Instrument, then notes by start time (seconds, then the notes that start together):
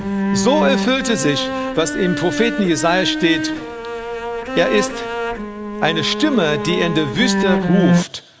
cello
0.00 G3
0.88 C4
1.75 D4
2.67 D#4
3.57 A#3
4.46 C4
4.90 A#3
5.36 G#3
7.17 G3
7.61 F3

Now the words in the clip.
So erfüllte sich, was im Propheten Jesaja steht. Er ist eine Stimme, die in der Wüste ruft.